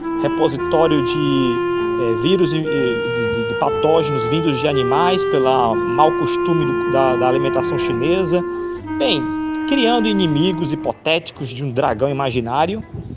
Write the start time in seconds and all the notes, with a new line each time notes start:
0.00 E4
0.55 F4
2.62 A#4
3.64 A4
4.69 G4
5.69 F4
8.84 D#4